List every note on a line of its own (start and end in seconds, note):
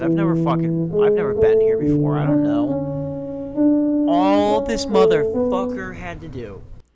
0.00 0.89 E3
0.91 1.35 G#3
1.36 1.79 A3
1.79 2.23 D3
2.23 2.66 D4
2.66 3.55 C#4
3.55 4.44 D4
4.47 4.91 C#4
4.91 5.33 A3
5.33 5.78 B3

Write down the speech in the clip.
I've never fucking I've never been here before. I don't know. All this motherfucker had to do